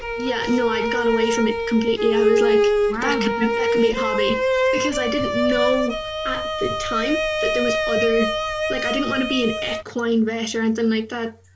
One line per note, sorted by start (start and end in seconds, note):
0.00 1.96 A#4
1.96 2.94 G#4
3.00 3.93 A#4
3.93 4.91 C5
4.91 5.89 D5
5.89 9.82 D#5